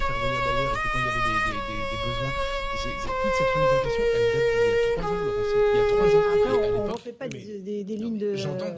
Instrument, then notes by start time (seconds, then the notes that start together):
viola
0.00 C#5
0.74 D#5
1.52 C#5
3.07 C5
3.84 A#4
5.01 G#4